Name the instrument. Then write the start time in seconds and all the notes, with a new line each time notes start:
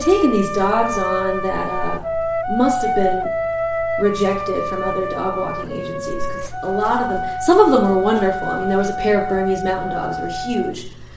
flute
0.00 D5
2.02 E5
2.42 F#5
3.23 E5
4.03 D5
5.67 C#5
6.50 F#5